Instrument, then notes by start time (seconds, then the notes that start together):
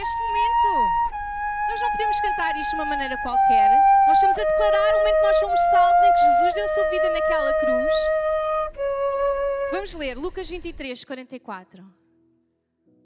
flute
0.00 A#5
1.11 G#5
3.30 G5
4.35 D#5
5.45 F5
6.52 D#5
8.76 C#5